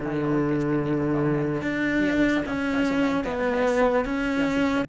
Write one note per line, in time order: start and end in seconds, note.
0.00 1.61 D3
1.61 2.44 D4
2.45 3.24 C#4
3.24 4.05 B3
4.05 4.85 C#4